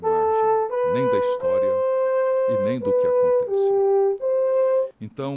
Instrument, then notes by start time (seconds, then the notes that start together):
horn
0.02 A4
0.70 B4
1.40 C5
2.80 B4
3.47 G4
4.20 C5